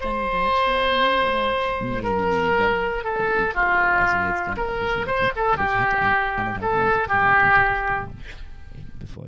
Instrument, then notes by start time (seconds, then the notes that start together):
oboe
0.00 C5
2.02 A#4
3.03 A4
3.54 F4
4.56 A#4
5.06 C5
5.36 A4
5.57 G4
6.61 A4
7.08 G4